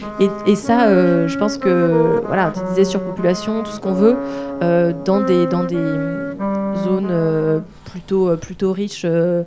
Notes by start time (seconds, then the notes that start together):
0.00 G#3
0.62 C#4
1.60 C4
1.90 A#3
2.22 G#3
2.54 F#3
3.16 G#3
3.81 C#3
5.11 C4
5.71 C#4
6.38 G3
7.01 G#3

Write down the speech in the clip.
Et, et ça, je pense que voilà, tu disais surpopulation, tout ce qu'on veut dans des dans des hum, zones plutôt plutôt riches